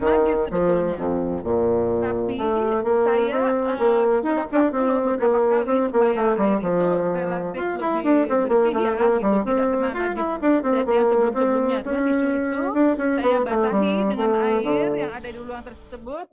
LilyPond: \new Staff \with { instrumentName = "bassoon" } { \time 4/4 \tempo 4 = 127 dis4 f4 f,4 ais,4~ | ais,4 a4 ais4 c'4 | ais4 dis'8 d'8 c'4 ais4 | c'8 ais8 a8 g8 f2 |
f'8 e'8 d'8 c'8 ais8 a8 ais8 g8 | c'4 f'8 e'8 d'8 c'8 ais4 | c'4 cis'2 d'8 cis'8 | b8 a8 g4 a4 d4 | }